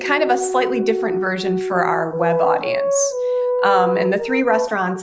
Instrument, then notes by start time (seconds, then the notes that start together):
horn
0.00 F#4
2.09 B4
2.59 C#5
3.11 B4
4.18 A#4
4.45 B4